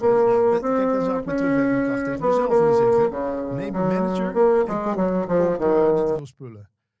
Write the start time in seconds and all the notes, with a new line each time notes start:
0.00 A#3
0.61 C4
1.26 C#4
2.20 B3
2.48 A#3
3.10 C#3
3.73 F#3
4.33 A#3
4.67 G#3
4.96 F#3
5.27 F3
5.58 D#3